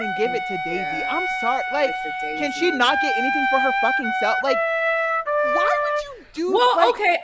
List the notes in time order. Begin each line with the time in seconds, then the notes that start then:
0.00 F#5
2.86 G5
4.02 F#5
4.46 E5
5.25 D5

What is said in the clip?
then give it to Daisy? yeah, I'm sorry. Like, can she not get anything for her fucking self? Like, why would you do Well, like, okay.